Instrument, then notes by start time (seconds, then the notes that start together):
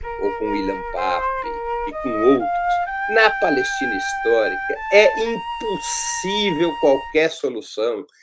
flute
0.02 A#4
0.96 C5
1.43 A#4
1.91 D#5
2.39 F5
2.85 G5
4.75 A5
5.24 A#5